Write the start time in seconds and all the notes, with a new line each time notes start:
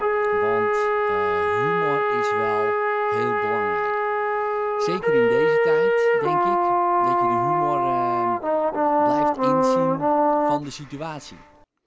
0.00 G#4
5.02 A#4
6.24 F4
8.42 D#4
8.74 D4
9.36 C4
9.99 D4